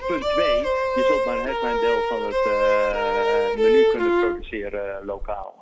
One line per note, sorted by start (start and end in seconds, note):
0.00 0.21 C5
0.21 0.63 D5
0.63 1.46 C5
1.46 2.30 A#4
2.30 2.93 C5
2.93 3.56 A#4
3.56 3.98 A4
3.98 4.40 F4